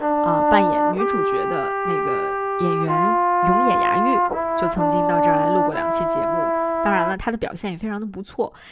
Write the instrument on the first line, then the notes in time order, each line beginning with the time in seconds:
trombone
0.00 D4
0.98 G4
2.87 F4
4.32 E4
4.77 D4
5.72 E4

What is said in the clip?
啊，扮演女主角的那个演员永野芽郁，就曾经到这儿来录过两期节目。当然了，他的表现也非常的不错。